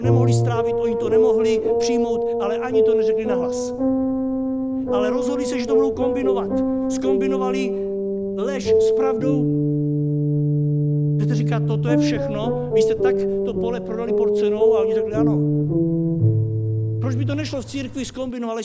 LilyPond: \new Staff \with { instrumentName = "tuba" } { \time 4/4 \tempo 4 = 111 ais,4 ais4 a4 ais4~ | ais4 a4 b4 c'4~ | c'4 b4. a8 b8 g8 | c'4 g2. |
a4 d2.~ | d2 d'8 cis'8 b8 a8 | g4 fis4 gis4 a4 | d4 e4 a,2 | }